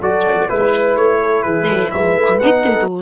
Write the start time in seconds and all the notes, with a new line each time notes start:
0.00 F#3 F#4 A4 D5
0.48 G#3 E4 B4
0.96 A3 C#5
1.21 A4
1.42 E3 G#4 B4
1.67 F#3 A4
1.90 G#3 B4 E5
2.16 A3
2.39 B3 D#4 F#5
2.64 A4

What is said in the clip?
잘될것 같습니다. 네, 어, 관객들도